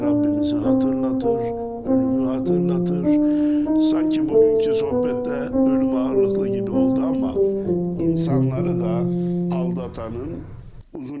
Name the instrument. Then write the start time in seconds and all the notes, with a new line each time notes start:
tuba
0.00 D4
0.63 C4
1.22 A#3
1.86 C4
2.44 F3
3.03 D4
3.65 D#4
4.31 A3
4.90 B3
5.52 C4
6.12 G3
6.72 C4
7.34 G3
7.66 F3
7.98 E3
8.28 C3
8.56 F3